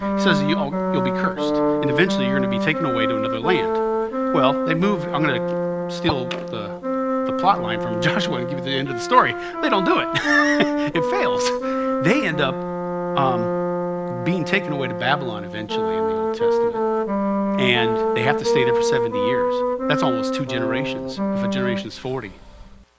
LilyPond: \new Staff \with { instrumentName = "bassoon" } { \time 4/4 \tempo 4 = 88 g4 fis4 d4 g4 | c'4 a4 c'4 f4~ | f2 c'4 f4~ | f4 f'4 e'4 d'4 |
b4 c'4 f2~ | f2. a4 | ais8 a8 g4 a4 ais4 | b4 c'4 c4 g4 | }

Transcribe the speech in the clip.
He says you'll, be cursed, and eventually you're going to be taken away to another land. Well, they move. I'm going to steal the, the plot line from Joshua and give you the end of the story. They don't do it, it fails. They end up um, being taken away to Babylon eventually in the Old Testament. And they have to stay there for 70 years. That's almost two generations, if a generation is 40.